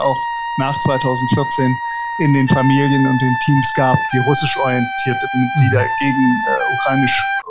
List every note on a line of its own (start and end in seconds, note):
0.00 2.47 A#5
2.47 4.10 A5
4.10 5.74 G5
5.78 6.59 A5
6.59 7.42 G5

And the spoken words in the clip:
auch nach 2014 in den Familien und den Teams gab, die russisch orientierte Mitglieder mhm. gegen äh, ukrainisch